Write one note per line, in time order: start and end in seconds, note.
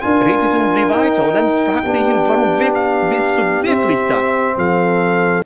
0.00 0.90 D4
0.00 0.91 F4
0.00 1.82 A#4
0.00 0.91 G#5
0.90 1.81 D#4
0.90 1.84 D#4
0.90 2.73 G5
1.82 3.65 B3
1.82 3.65 D4
1.82 4.55 G4
2.74 3.65 F5
3.65 5.42 C4
3.65 4.56 C4
3.65 4.57 E5
4.56 5.42 F3
4.56 5.42 A4
4.56 5.42 F5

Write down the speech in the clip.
redeten wir weiter und dann fragte ich ihn, warum willst du wirklich das?